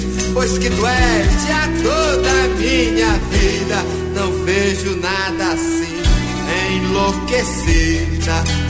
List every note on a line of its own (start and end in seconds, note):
0.01 0.96 F#4
0.96 1.28 E4
1.29 1.61 D4
1.64 1.92 E4
1.92 2.56 F#4
2.56 3.18 E4
3.18 5.25 F#4
5.28 5.90 E4
5.90 7.81 D4